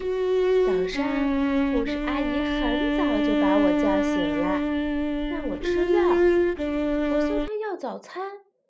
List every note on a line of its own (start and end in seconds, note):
0.00 0.91 F#4
0.94 1.86 C#4
1.86 5.61 D4
5.62 6.56 F4
6.57 7.48 D4